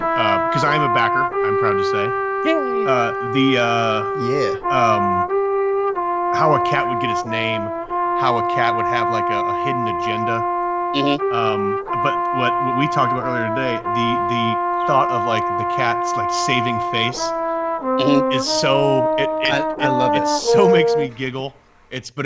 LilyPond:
\new Staff \with { instrumentName = "trombone" } { \time 4/4 \tempo 4 = 91 e'4 f'4 g'2~ | g'2. f'4 | g'4 f'2 e'4 | f'1~ |
f'4 g'4 f'2 | e'4 f'2.~ | f'2 e'4 c'4 | dis'2 d'4 ais4 | }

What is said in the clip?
because i am a backer i'm proud to say Yay! uh the uh yeah. um how a cat would get its name how a cat would have like a, a hidden agenda Mhm. um but what what we talked about earlier today the the thought of like the cat's like saving face Mhm. is so it, it I- I love it. It so makes me giggle it's but